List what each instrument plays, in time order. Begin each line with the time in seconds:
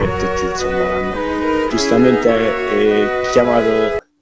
0.01 double bass F#3, cello F#4, viola A#4, flute C#5
0.56 double bass B3, viola B4, flute D#5
1.12 double bass G#3, cello D#4, flute B4
1.42 viola A#4
1.70 double bass C#4, cello E4, viola G#4, flute E5
1.99 double bass B3, cello D#4
2.27 double bass A#3, cello F#4, viola C#5
2.85 double bass B3, viola B4, flute D#5
3.42 double bass G#3, cello G#4, flute E5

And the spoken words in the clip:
e tutti insomma l'hanno giustamente eh, chiamato